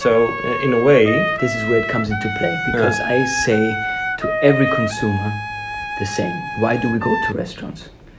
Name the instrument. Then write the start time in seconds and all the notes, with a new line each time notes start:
trumpet
0.00 C#5
1.04 D#5
1.37 E5
2.09 F#5
2.80 G#5
3.50 F#5
4.20 D#5
4.89 G#5
7.00 A5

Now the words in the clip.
So uh, in a way, This is where it comes into play because I say to every consumer the same. Why do we go to restaurants?